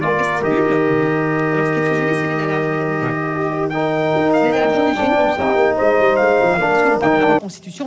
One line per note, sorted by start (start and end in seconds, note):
0.00 0.43 A#3
0.00 0.41 F4
0.00 3.31 A#4
0.00 0.41 D5
0.41 4.13 D#3
0.41 3.70 G4
0.41 3.69 D#5
3.31 3.72 G4
3.69 4.95 D#4
3.69 4.95 A#4
3.69 4.31 G5
4.17 4.74 D#4
4.33 4.52 F5
4.52 5.75 G5
4.74 4.95 D4
4.95 5.16 C4
4.95 5.36 D4
4.95 5.36 D5
5.16 5.37 B3
5.37 5.55 C4
5.37 6.60 D#4
5.37 5.75 G4
5.55 5.76 A#3
5.75 5.99 G#3
5.75 6.57 C5
5.75 6.16 D#5
5.99 6.19 G3
6.16 6.40 G#3
6.16 6.98 F5
6.41 6.57 F3
6.57 6.98 A#3
6.57 7.01 D4
6.57 7.39 A#4
7.01 7.39 D#3
7.01 7.21 D#4
7.01 7.39 G5
7.21 7.39 D4